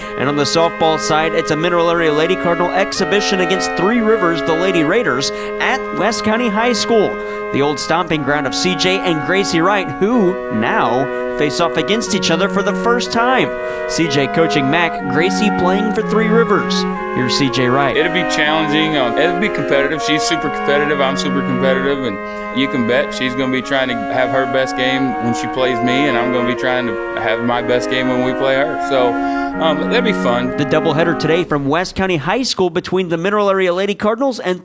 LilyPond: <<
  \new Staff \with { instrumentName = "flute" } { \time 4/4 \tempo 4 = 61 dis''2 e''4 fis''4 | e''4 dis''2.~ | dis''16 fis''2 dis''4.~ dis''16~ | dis''16 cis''4 dis''4 f''4 fis''8.~ |
fis''16 gis''2 fis''4 f''8 dis''16~ | dis''16 f''8 fis''8 dis''2~ dis''8.~ | dis''16 f''8. fis''4 f''8 dis''8 cis''4 | dis''4 f''4 dis''2 | }
  \new Staff \with { instrumentName = "trumpet" } { \time 4/4 c''2 cis''4 dis''4 | cis''4 c''2.~ | c''16 cis''2 b'4.~ b'16~ | b'16 ais'4 b'2 ais'8.~ |
ais'16 cis''4 c''8 cis''8 dis''8 c''8 gis'8.~ | gis'16 cis''2 c''4.~ c''16 | cis''2 c''4 ais'4 | gis'8 fis'8 f'4 ais'4 gis'8 fis'8 | }
  \new Staff \with { instrumentName = "clarinet" } { \time 4/4 gis'2. a'4 | gis'1~ | gis'16 cis'2 fis'4.~ fis'16~ | fis'2~ fis'16 gis'4 cis'8.~ |
cis'16 gis'4 fis'8 f'8 dis'4 f'8.~ | f'16 ais'2 gis'4.~ gis'16~ | gis'4 cis'8 dis'8 f'2 | dis'4 cis'2 c'4 | }
  \new Staff \with { instrumentName = "cello" } { \time 4/4 gis2 cis'4 c'4 | cis'4 gis2.~ | gis16 ais2 b4.~ b16~ | b16 fis4 b8 ais8 gis4 fis8.~ |
fis16 f8 fis8 gis8 ais8 c'8 gis8 cis'8 c'16~ | c'16 ais8 gis8 fis4 gis4.~ gis16 | cis'4 ais4 a4 ais4 | c'4 cis'4 fis4 gis4 | }
>>